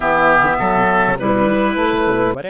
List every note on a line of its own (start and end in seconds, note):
0.00 0.58 E3
0.00 1.16 B3
0.00 0.56 G4
0.00 1.16 E5
0.59 1.18 F#3
0.59 1.17 A4
1.19 1.75 G3
1.19 2.35 E4
1.19 2.35 B4
1.75 2.34 A3